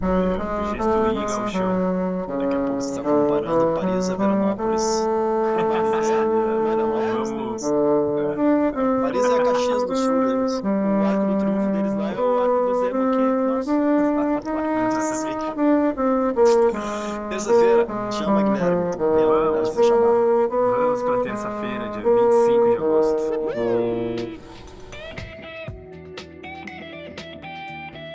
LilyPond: \new Staff \with { instrumentName = "bassoon" } { \time 4/4 \tempo 4 = 79 fis8 gis8 a8 gis8 fis4 cis4 | d8 e8 fis8 g8 a2~ | a2 d4 d'8 c'8 | b4 c'4 g2 |
b4 c'4 d'4 dis'4~ | dis'8 d'8 c'8 ais8 gis4 ais8 gis8 | g8 f8 dis4 ais4 b4 | gis4 ais4 dis4 ais,4 | }